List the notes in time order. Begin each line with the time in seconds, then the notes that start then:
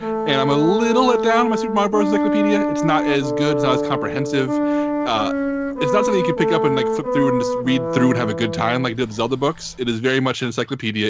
0.00 A3
1.91 D4
3.19 D3
4.45 D4
5.13 C#4
5.74 B3
6.36 A3
7.02 B3
7.63 E3